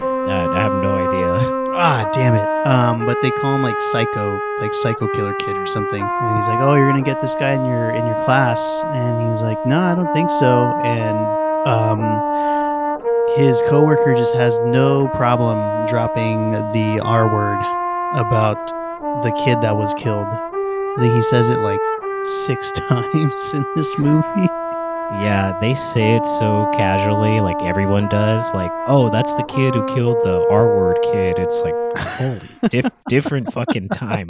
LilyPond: \new Staff \with { instrumentName = "trombone" } { \time 4/4 \tempo 4 = 60 c'2 dis'4 gis'4~ | gis'4 g'4 f'4 dis'4~ | dis'2 d'4 dis'4 | d'4 ais2 dis'4~ |
dis'4 f'4. e'8 d'4 | e'8 g'8 a'4 g'2 | e'2 d'2 | e'4 d'8 c'8 ais2 | }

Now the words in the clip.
I have no idea. ah damn it. Um but they call him like psycho like psycho killer kid or something. And he's like oh you're gonna get this guy in your in your class. And he's like no i don't think so. And um his coworker just has no problem dropping the r word about the kid that was killed. I think he says it like six times in this movie Yeah, they say it so casually, like everyone does. Like, oh, that's the kid who killed the R word kid. It's like, holy, diff- different fucking time.